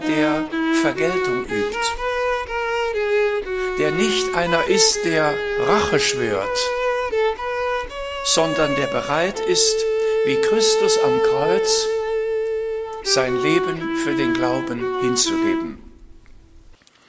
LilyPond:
\new Staff \with { instrumentName = "violin" } { \time 4/4 \tempo 4 = 122 dis'4 e'4 fis'4 gis'8 ais'8 | b'4 ais'4 gis'4 fis'4~ | fis'4 b'8 a'8 gis'2~ | gis'4 b'4. a'8 b'4 |
cis''2. a'4~ | a'1~ | a'2~ a'8 g'8 fis'4 | e'2 fis'4 e'4 | }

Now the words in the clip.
der Vergeltung übt, der nicht einer ist, der Rache schwört, sondern der bereit ist, wie Christus am Kreuz, sein Leben für den Glauben hinzugeben.